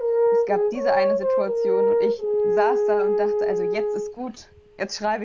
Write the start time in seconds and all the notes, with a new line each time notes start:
0.00 A#4
0.47 G#4
0.74 C#5
1.20 C5
1.45 A#4
2.18 G#4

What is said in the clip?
es gab diese eine Situation und ich saß da und dachte, also jetzt ist gut, jetzt schreibe